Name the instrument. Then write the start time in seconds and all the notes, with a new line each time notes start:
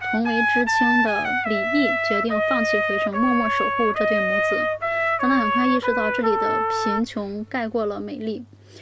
trumpet
0.00 F#5
0.24 G#5
0.66 A5
1.06 G#5
1.25 F#5
1.45 E5
2.29 D#5
3.12 C#5
3.94 D#5
4.81 E5
5.19 C#5
5.82 B4
6.22 A4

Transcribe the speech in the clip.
同为知青的李毅决定放弃回城，默默守护这对母子。但他很快意识到，这里的贫穷盖过了美丽。